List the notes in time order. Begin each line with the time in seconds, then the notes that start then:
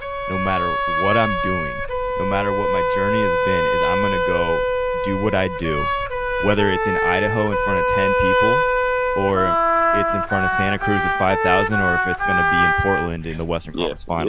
0.00 C#5
1.89 B4
5.62 C#5
6.09 B4
6.57 A4
7.50 B4
9.33 E4
10.29 F#4
10.79 G4
11.28 A4
11.70 F#4
12.18 G4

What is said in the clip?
no matter what I'm doing, no matter what my journey has been, is I'm gonna go do what I do, whether it's in Idaho in front of ten people or it's in front of Santa Cruz at five thousand, or if it's going to be in Portland in the Western yeah, Conference Finals.